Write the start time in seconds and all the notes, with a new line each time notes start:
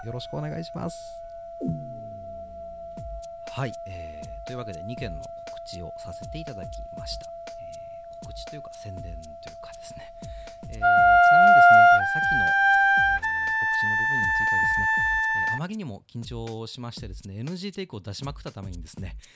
0.00 E5
10.81 F5
11.99 G5
13.22 A5